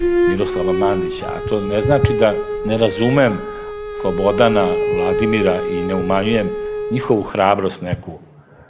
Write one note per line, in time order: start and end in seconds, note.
0.00 0.37 F4
0.37 1.18 F#4
1.20 2.82 G#4
2.82 3.22 A#4
3.22 7.28 G#4